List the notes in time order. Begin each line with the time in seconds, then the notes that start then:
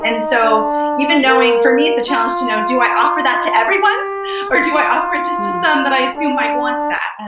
0.00 D#4
0.41 D4
1.25 A#3
2.07 F4
3.67 G4
4.52 F4
6.15 D4